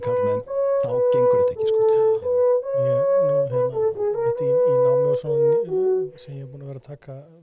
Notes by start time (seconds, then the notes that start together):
0.00 B4
0.46 C#5
0.88 B4
1.56 A4
2.22 B4
2.62 C#5
3.50 B4
3.73 A4
3.95 G#4
4.14 A#4
4.35 B4
5.25 A#4
5.67 F#4